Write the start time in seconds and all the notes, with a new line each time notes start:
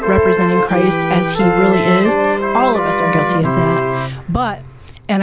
0.00 A3 E4 A4 C5
0.36 F4
0.68 E3 G4 B4 G5
1.34 A4 C5 F5
1.40 F3
1.72 E5
2.04 G3 D4 D5
2.40 E4 C5
2.73 F4 B4 D5
3.42 C3 E4 G4 C5